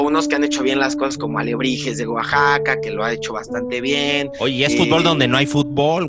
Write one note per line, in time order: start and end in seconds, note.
0.00 1.15 D4
1.15 2.30 D3
2.31 3.46 A3
3.48 4.05 B3
4.06 4.62 C#4
4.62 5.77 D4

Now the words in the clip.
unos que han hecho bien las cosas como Alebrijes de Oaxaca, que lo ha hecho bastante bien. Oye, es fútbol Eh, donde no hay fútbol,